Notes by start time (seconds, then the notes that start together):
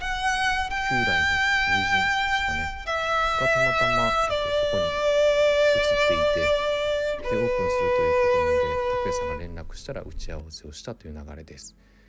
0.00 F#5
0.69 G5
2.86 E5
4.29 D5
7.23 B4